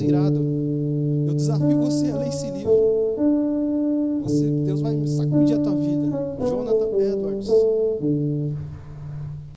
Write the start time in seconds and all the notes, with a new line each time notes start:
0.00 D3
1.59 D4
2.10 C#4
2.64 A3
3.17 D4
4.25 D3
5.31 D4
6.11 C#4
6.40 B3
6.66 A3
6.92 G3
7.47 A3
7.99 D3